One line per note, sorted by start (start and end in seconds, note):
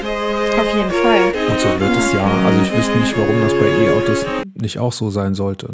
0.00 0.89 G#3
0.00 0.90 G#4
0.00 0.90 C5
0.00 0.88 D#5
0.88 1.33 A#3
0.88 1.33 F4
0.88 1.33 A#4
0.88 1.33 C#5
1.33 1.78 C4
1.33 1.77 D#4
1.33 1.55 G#4
1.33 1.78 D#5
1.60 1.80 F#4
1.78 2.23 C#4
1.78 2.68 C#4
1.78 2.23 F4
1.78 2.24 F5
2.23 2.68 F#3
2.23 2.67 A#4
2.23 3.12 D#5
2.68 3.12 G#3
2.68 3.12 C4
2.68 4.43 G#4
3.12 4.01 C#3
3.12 4.23 F4
3.12 4.43 C#5
4.02 4.24 C#4
4.24 4.43 C4
4.24 4.43 D#4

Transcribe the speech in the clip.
Auf jeden Fall. Und so wird Ja. es ja. Also ich wüsste nicht, warum das bei E-Autos nicht auch so sein sollte.